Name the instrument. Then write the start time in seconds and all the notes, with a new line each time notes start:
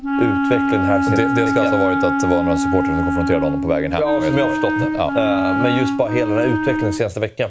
clarinet
0.00 C#4
4.01 D#4
5.03 C#4
6.03 D#4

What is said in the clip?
utvecklingen här det, det ska alltså ha varit att det var några supportrar som konfronterade honom på vägen hem? Ja, som jag har förstått det. Ja. Uh, men just bara hela den här utvecklingen senaste veckan.